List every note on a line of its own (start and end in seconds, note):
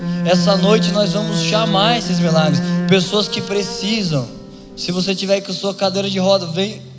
0.00 1.00 F3
1.00 2.02 E3
2.02 3.04 F3
3.06 4.07 A#3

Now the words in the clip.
Essa noite nós vamos chamar esses milagres, pessoas que precisam. Se você tiver com sua cadeira de roda, vem,